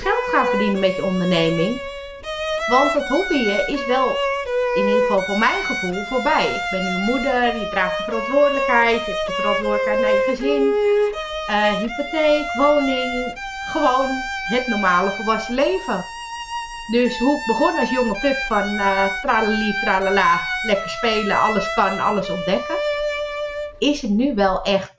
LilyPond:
\new Staff \with { instrumentName = "violin" } { \time 4/4 \tempo 4 = 81 b'4 cis''2 dis''8 e''8 | fis''4 cis''4 b'4 fis''4 | f''2 dis''4 cis''4 | dis''8 cis''8 c''4 gis'4 dis''4 |
f''2 g''2~ | g''4 ais''2 a''4~ | a''8 g''8 fis''4 g''4 fis''4 | e''2 d''2 | }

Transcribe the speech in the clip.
geld gaan verdienen met je onderneming. Want dat hobbyen is wel, in ieder geval voor mijn gevoel, voorbij. Ik ben nu moeder, je draagt de verantwoordelijkheid, je hebt de verantwoordelijkheid naar je gezin, uh, hypotheek, woning, gewoon het normale volwassen leven. Dus hoe ik begon als jonge pup van uh, tralali, tralala, lekker spelen, alles kan, alles ontdekken. Is het nu wel echt